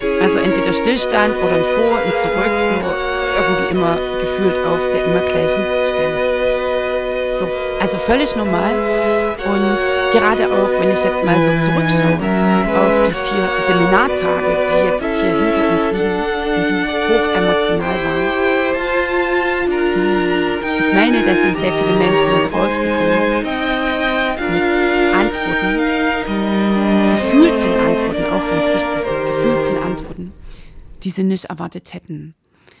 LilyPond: <<
  \new Staff \with { instrumentName = "violin" } { \time 4/4 \tempo 4 = 64 cis''4 dis''4 f''4 fis''4 | dis''1~ | dis''4 e''4 fis''4 dis''4 | gis''4 e''4 fis''4 d''4 |
e''4 fis''2 g''4 | a''4 ais''4 g''8 gis''8 ais''4 | gis''4 g''4 f''4 g''8 f''8 | dis''2 d''4 c''4 | }
  \new Staff \with { instrumentName = "violin" } { \time 4/4 gis'8 ais'8 b'2 cis''4 | b'1~ | b'2 cis''4 b'4~ | b'4 ais'8 b'8 cis''4 b'4 |
a'2 d''4 c''4~ | c''4 ais'2 dis''8 cis''8 | c''4 dis''4 ais'2~ | ais'4 c''4 ais'2 | }
  \new Staff \with { instrumentName = "viola" } { \time 4/4 e'4 fis'4 gis'4 fis'4~ | fis'1~ | fis'4 gis'4 fis'2 | e'8 dis'8 cis'4 fis'2 |
e'4 d'4 a'4 g'4 | f'2 dis'8 f'8 g'4 | dis'2 f'4 dis'4~ | dis'8 d'8 c'4 d'4 g'4 | }
  \new Staff \with { instrumentName = "cello" } { \time 4/4 cis'4 b4 ais8 gis8 ais4 | b1 | ais4 gis4 ais4 b4 | e4 fis8 gis8 ais4 b4 |
cis'4 d'2 e'4 | f'4 d'4 dis'4 dis4 | gis4 c'4 d'4 dis'4 | g4 a4 ais4 dis4 | }
>>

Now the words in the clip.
Also entweder Stillstand oder ein Vor- und Zurück, nur irgendwie immer gefühlt auf der immer gleichen Stelle. So, also völlig normal. Und gerade auch, wenn ich jetzt mal so zurückschaue auf die vier Seminartage, die jetzt hier hinter uns liegen und die hoch emotional waren. Mm, ich meine, da sind sehr viele Menschen dann rausgegangen mit Antworten, gefühlten Antworten, auch ganz wichtig, gefühlten Antworten, die sie nicht erwartet hätten.